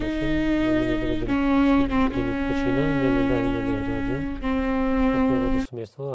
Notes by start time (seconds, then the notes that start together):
0.00 D#4
1.26 C#4
1.89 C4
2.11 C#4
4.41 C4